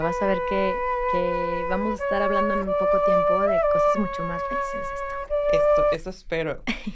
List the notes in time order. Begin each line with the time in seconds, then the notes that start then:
0.00 B4
1.98 C#5
2.65 D5
3.46 E5
3.62 D5
3.94 C#5
5.29 D5